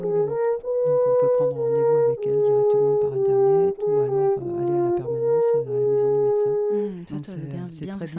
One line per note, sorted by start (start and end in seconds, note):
0.00 0.27 G#4
0.27 0.59 A#4
0.63 1.55 B4
1.55 2.17 A#4
2.17 3.11 G#4
3.11 3.74 G4
3.78 4.07 G#4
4.07 4.39 G4
4.40 5.03 F4
5.04 5.66 A#4
5.66 6.92 G#4